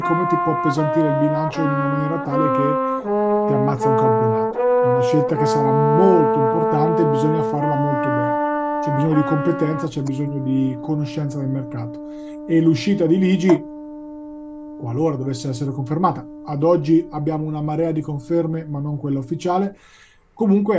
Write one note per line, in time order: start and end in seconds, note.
0.00 0.76 F4
0.76 1.52 D#4
1.52 2.28 C#4
2.28 3.02 C4
3.02 3.78 G#3
3.78 4.54 A3
4.56 5.32 B3
5.32 7.58 A3
7.58 9.10 D4
9.12 9.87 C#4
9.87 19.75 D4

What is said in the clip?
come ti può appesantire il bilancio in una maniera tale che ti ammazza un campionato. È una scelta che sarà molto importante e bisogna farla molto bene. C'è bisogno di competenza, c'è bisogno di conoscenza del mercato. E l'uscita di Ligi, qualora dovesse essere confermata, ad oggi abbiamo una marea di conferme, ma non quella ufficiale comunque